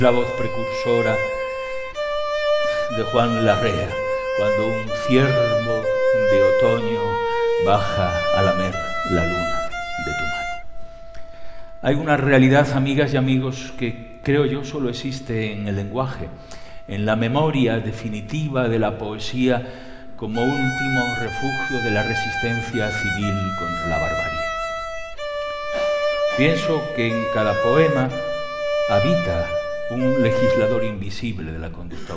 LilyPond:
\new Staff \with { instrumentName = "violin" } { \time 4/4 \tempo 4 = 62 c''2 d''4 dis''4 | c''4 d''4 c''4 ais'4 | d''4 e''4 f''4 e''4~ | e''1~ |
e''1~ | e''4 fis''4 g''4. fis''8 | e''2 d''2 | cis''4 d''2 c''4 | }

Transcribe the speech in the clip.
la voz precursora de Juan Larrea, cuando un ciervo de otoño baja a lamer la luna de tu mano. Hay una realidad, amigas y amigos, que creo yo solo existe en el lenguaje, en la memoria definitiva de la poesía como último refugio de la resistencia civil contra la barbarie. Pienso que en cada poema habita un legislador invisible de la conducta